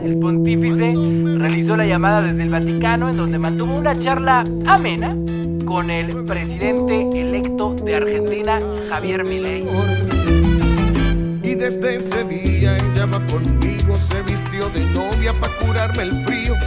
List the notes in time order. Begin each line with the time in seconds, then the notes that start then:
0.00 E3
6.61 B3
7.80 G#3
9.02 F#3
10.22 E3
11.41 F#3
12.58 B2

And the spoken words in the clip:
El pontífice realizó la llamada desde el Vaticano en donde mantuvo una charla amena con el presidente electo de Argentina, Javier Milei. Y desde ese día ella va conmigo, se vistió de novia para curarme el frío.